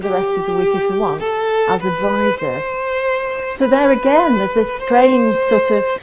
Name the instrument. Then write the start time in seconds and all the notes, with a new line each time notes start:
violin
0.02 G4
1.19 A4
1.80 B4
2.37 C5
3.60 B4
4.79 C5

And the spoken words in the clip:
the rest of the week if they want as advisors. So there again, there's this strange sort of